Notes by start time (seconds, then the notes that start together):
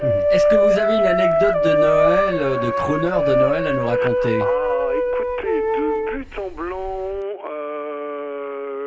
0.00 D5
0.75 E5
1.53 D5
2.31 C#5
3.11 D5
3.50 C#5
3.89 B4
5.42 A4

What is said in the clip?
Est-ce que vous avez une anecdote de Noël, de Crooner de Noël à nous raconter? Ah, écoutez, de but en blanc, euh,